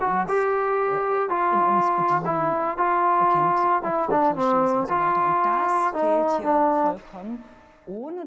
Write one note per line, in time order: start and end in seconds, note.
0.00 0.26 F#4
0.28 1.29 G4
1.29 2.21 F4
2.24 2.77 E4
2.77 3.82 F4
3.82 4.09 E4
4.10 4.35 D4
4.35 4.88 C4
4.88 5.93 F4
5.93 6.43 D#4
6.43 6.95 D4